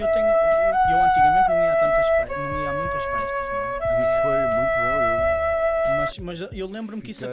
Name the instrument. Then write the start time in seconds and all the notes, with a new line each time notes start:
flute
0.00 E5
0.72 F#5
1.48 E5
2.28 C#5
3.80 E5